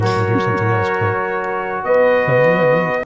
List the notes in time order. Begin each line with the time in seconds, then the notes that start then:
0.00 F#3 F#4 A#4 C#5
1.83 B3 B4 D#5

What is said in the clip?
I'd hear something else. But so yeah, it,